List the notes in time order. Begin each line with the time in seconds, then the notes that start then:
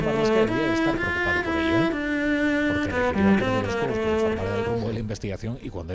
0.00 A3
0.47 E4
0.97 F4
1.44 E4
1.92 D4
2.90 B3
3.14 G3
3.40 C4
3.64 A#3
3.88 A3
4.37 A#3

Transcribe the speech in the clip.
Marlasca debía de estar preocupado por ello, ¿eh? porque requirió a Pérez de los Cobos que le informara del rumbo de la investigación y cuando